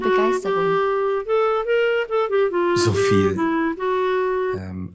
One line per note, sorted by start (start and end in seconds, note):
0.00 0.41 F#4
0.42 1.25 G4
1.25 1.65 A4
1.65 2.06 A#4
2.08 2.29 A4
2.29 2.50 G4
2.50 2.92 F4
2.92 3.33 G4
3.33 3.75 E4
3.76 4.58 F#4